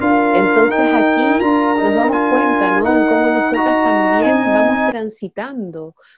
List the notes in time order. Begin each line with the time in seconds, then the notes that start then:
0.00 D4 F4 A#4 F5
0.69 D#4 G5
1.40 D4 F4 A#5
1.77 D#4
2.12 F4 G#5
2.82 D#4 F#5
3.54 F#4 D#5 A#5
4.22 C4 D#4 G#5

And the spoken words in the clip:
Entonces aquí nos damos cuenta, ¿no? En cómo nosotras también vamos transitando.